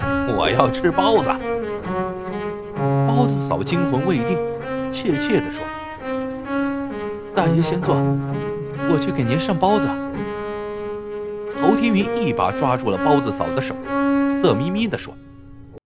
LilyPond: \new Staff \with { instrumentName = "double bass" } { \time 4/4 \tempo 4 = 130 cis'4 c'4 cis'8 c'8 ais8 gis8 | fis4 gis4 cis2 | cis'8 c'8 ais4 c'4 d'4 | dis'4 c'4 cis'4 gis4 |
e8 dis8 cis4 gis4 cis'4 | c'4 cis'4 gis2~ | gis4 cis'4 ais4 c'4 | cis'4 c'4 cis'2 | }